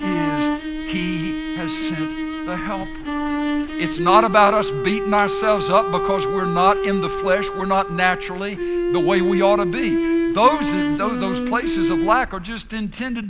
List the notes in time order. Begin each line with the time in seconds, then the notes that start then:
0.00 D4
0.59 D#4
3.05 D4
3.68 D#4
3.96 F4
4.27 G4
8.56 F4
9.76 E4
10.42 D4
10.99 B3
11.62 E4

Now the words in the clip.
is He has sent the helper. It's not about us beating ourselves up because we're not in the flesh, we're not naturally the way we ought to be. Those, those places of lack are just intended